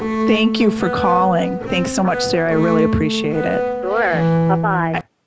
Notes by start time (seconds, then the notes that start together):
0.00 A3
0.79 B3
1.66 C4
2.08 B3
2.50 A3
3.33 B3
4.12 E3